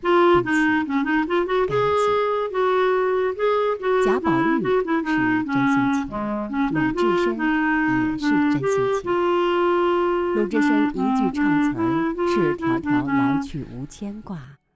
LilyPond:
\new Staff \with { instrumentName = "clarinet" } { \time 4/4 \tempo 4 = 143 f'4 dis'4 cis'8 dis'8 f'8 fis'8 | gis'2 fis'2 | gis'4 fis'4 e'4 fis'8 e'8 | dis'4 cis'4. gis4 cis'8 |
dis'8 f'4 dis'2 d'8~ | d'8 g'4 f'2~ f'8~ | f'4 d'4 c'4 d'4 | e'4 f'4 e'8 d'8 cis'4 | }